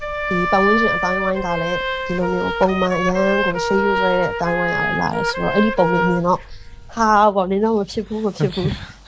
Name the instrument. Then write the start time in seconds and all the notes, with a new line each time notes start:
oboe
0.00 D5
1.34 C5
2.21 A#4
2.67 D#5
2.89 C#5
3.14 C5
3.54 A#4
4.43 G#4
5.12 A#4
5.33 C5
5.77 A#4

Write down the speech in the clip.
ဒီပတ်ဝန်းကျင်အတိုင်းဝိုင်းကလည်း ဒီလိုမျိုးပုံမှန်အရန်ကိုရှေးယူဆွဲတဲ့အတိုင်းဝိုင်းရပဲလာတယ်ဆိုတော့အဲ့ဒီပုံတွေမြင်တော့ဟာပေါ့နင်တော့မဖြစ်ဘူးမဖြစ်ဘူး